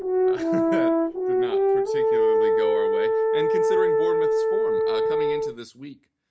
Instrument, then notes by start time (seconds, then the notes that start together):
horn
0.00 F#4
0.36 E4
1.14 F#4
1.49 G4
1.85 A4